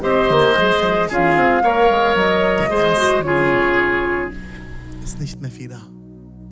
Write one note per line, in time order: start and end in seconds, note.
0.00 0.30 C4
0.00 0.54 G4
0.00 1.09 C5
0.00 1.09 D#5
0.30 0.56 A#3
0.56 1.09 G#3
0.56 1.09 G#4
1.09 1.35 C#4
1.09 1.63 F4
1.09 1.62 G#4
1.09 2.16 F5
1.35 1.62 C4
1.62 1.89 A#3
1.62 2.68 A#4
1.62 2.70 C#5
1.90 2.14 G#3
2.14 2.68 F#3
2.14 3.22 D#5
2.68 3.23 G#3
2.68 2.95 G#4
2.68 3.23 C5
2.96 3.23 F#4
3.22 4.30 C#3
3.22 4.30 F4
3.22 4.34 G#4
3.22 4.29 C#5